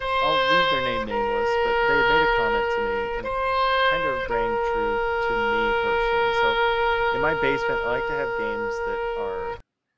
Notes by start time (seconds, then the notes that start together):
0.00 C5
1.09 A#4
3.23 C5
4.29 A#4